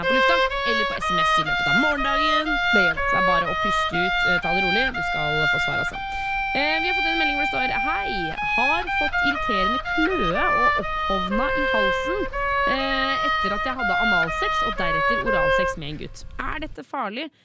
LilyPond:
\new Staff \with { instrumentName = "oboe" } { \time 4/4 \tempo 4 = 122 c''4 cis''4 dis''4 f''4 | dis''4 f''4 cis''4 dis''4 | f''4 g''4 f''2 | g''1~ |
g''4 gis''4 g''8 f''8 dis''4 | f''8 dis''8 d''4 dis''4 c''4~ | c''4 cis''4 dis''2 | f''4 dis''4 cis''4 c''4 | }